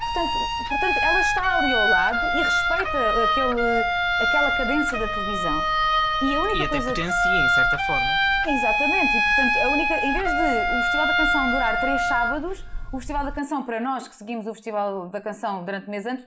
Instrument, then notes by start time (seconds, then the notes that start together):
oboe
0.00 A#5
0.70 G#5
1.42 F#5
2.12 F5
2.84 D#5
3.56 F5
4.93 D#5
7.07 F5
7.77 G5
8.46 G#5
10.24 F5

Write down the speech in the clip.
Portanto, portanto, ela está ali ao lado e respeita aquele, aquela cadência da televisão. E, a única e até coisa... potencia, em certa forma. Exatamente, e portanto, a única, em vez de o Festival da Canção durar três sábados, o Festival da Canção, para nós que seguimos o Festival da Canção durante mês antes,